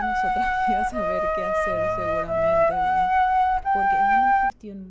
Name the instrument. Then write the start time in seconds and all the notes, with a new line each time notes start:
flute
0.00 F#5
0.91 D#5
2.27 E5
2.70 F#5
3.64 G5